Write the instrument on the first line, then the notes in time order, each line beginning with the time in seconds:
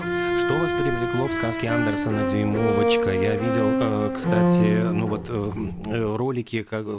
double bass
0.00 F4
1.24 E4
1.67 D4
2.11 C4
2.56 A#3
3.38 C4
4.24 F3